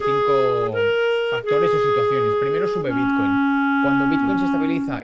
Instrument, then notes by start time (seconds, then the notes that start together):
clarinet
0.00 G#4
0.72 A#4
1.43 G#4
2.86 C#4